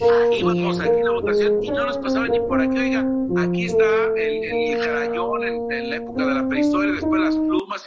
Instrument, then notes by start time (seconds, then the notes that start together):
tuba
0.01 A#3
0.40 F3
0.83 A#3
1.21 G#3
1.67 C#4
2.04 C4
2.28 A#3
2.49 C4
3.29 F3
3.68 A3
4.49 A#3
6.15 C4
6.54 D4
7.01 D#4